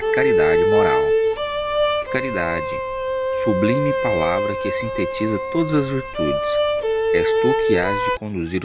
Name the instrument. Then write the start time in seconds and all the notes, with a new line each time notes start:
violin
0.00 A4
1.36 D5
2.05 C5
6.14 D5
6.82 A4
7.83 B4